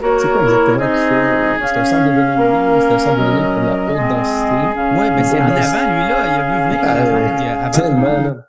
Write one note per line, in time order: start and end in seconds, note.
0.00 0.78 A#3
0.00 0.39 F#4
0.00 0.78 A#4
0.00 0.78 C#5
0.42 0.80 E4
0.78 1.57 C4
0.78 1.59 D#4
0.78 2.36 G#4
0.78 1.57 D#5
1.58 2.36 C#4
1.58 3.96 C#4
1.58 3.16 F5
2.36 3.15 A#3
2.36 3.93 A#4
3.16 3.95 F#3
3.16 4.74 D#5
3.93 4.74 G#3
3.93 4.74 C4
3.93 8.27 G#4
4.74 8.29 C#3
4.74 7.89 C#4
4.74 8.29 F5
7.93 8.29 D#4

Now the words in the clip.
c'est quoi exactement qui fait? C'est un centre de données, oui, mais c'est un centre de données pour de la haute densité. Oui, mais c'est en avant, lui, là. Il a vu venir la vague avant. Tellement, là.